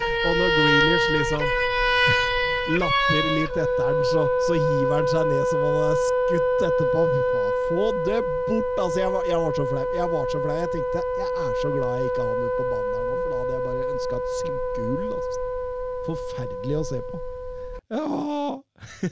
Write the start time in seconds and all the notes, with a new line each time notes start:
0.00 A#4
1.40 B4
2.80 C#5
3.49 B4